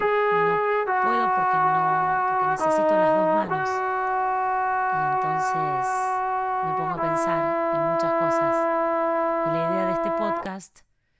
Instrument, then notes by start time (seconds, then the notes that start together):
trombone
0.00 G#4
0.86 F#4
2.59 D#4
3.49 F#4
6.96 E4